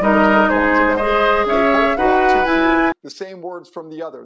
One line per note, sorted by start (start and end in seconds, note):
0.00 0.49 G3
0.00 0.98 D#4
0.00 0.49 A#4
0.00 0.49 D#5
0.49 1.45 G#3
0.49 0.96 G#4
0.49 0.97 C5
0.96 1.97 G#4
0.96 1.45 C5
0.96 1.45 D#5
1.45 1.93 C#4
1.45 1.97 C#5
1.45 1.96 E5
1.96 2.46 D#4
1.96 2.44 F#4
1.96 2.92 B4
1.96 2.44 F#5
2.44 2.92 E4
2.44 2.92 G#5